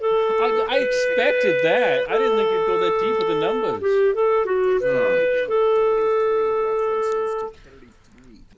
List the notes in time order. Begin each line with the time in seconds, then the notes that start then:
0.00 A4
0.71 B4
2.09 A4
3.80 G4
4.14 A4
4.45 F#4
4.80 B4
5.48 A4